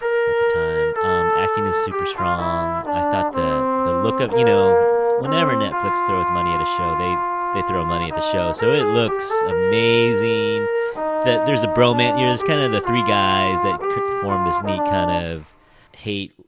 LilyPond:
\new Staff \with { instrumentName = "trombone" } { \time 4/4 \tempo 4 = 126 ais'2 a'2 | g'8 f'8 e'4 d'4 c'4~ | c'4 ais2 c'4 | f'1~ |
f'4 dis'4 ais'8 gis'8 g'8 a'8 | ais'2. dis'4~ | dis'4 d'4 g'4 f'4~ | f'4 g'4 f'8. dis'16 d'4 | }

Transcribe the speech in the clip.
at the time. Um, acting is super strong. I thought the the look of you know whenever Netflix throws money at a show, they they throw money at the show, so it looks amazing. That there's a bromance. There's kind of the three guys that form this neat kind of hate